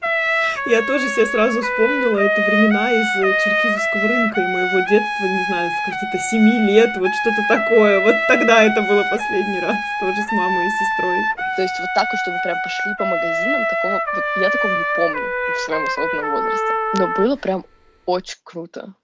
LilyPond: \new Staff \with { instrumentName = "trumpet" } { \time 4/4 \tempo 4 = 111 e''4 cis''2 b'4 | dis''4 fis''4 dis''4 e''4 | fis''4 gis''2 fis''4~ | fis''4 gis''4 e''2 |
fis''4 gis''2 a''4~ | a''4 fis''2. | e''2 d''2 | b'4 c''8 b'8 a'2 | }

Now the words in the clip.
Я тоже себе сразу вспомнила это времена из э, Черкизовского рынка и моего детства, не знаю, с каких-то семи лет, вот что-то такое. Вот тогда это было последний раз, тоже с мамой и сестрой. То есть вот так чтобы прям пошли по магазинам, такого, вот я такого не помню в своем осознанном возрасте. Но было прям очень круто.